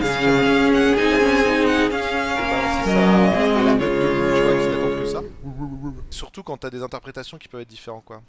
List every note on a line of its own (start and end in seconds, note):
0.00 0.46 C#3
0.00 0.97 C#4
0.00 2.35 G#4
0.00 0.71 F5
0.46 0.93 C#4
0.73 0.96 F#5
0.96 1.91 C4
0.96 1.19 D#4
0.96 1.65 G#5
1.19 1.43 C#4
1.44 1.91 D#4
1.65 1.89 F#5
1.91 2.38 C#4
1.91 3.32 C#4
1.91 2.86 F5
2.35 2.84 A#3
2.35 3.29 A#4
2.84 3.31 F#3
2.84 3.78 D#5
3.32 3.80 G#3
3.32 3.81 C4
3.32 3.56 G#4
3.56 3.79 F#4
3.78 5.22 C#3
3.78 5.25 G#3
3.78 5.20 F4
3.78 5.20 C#5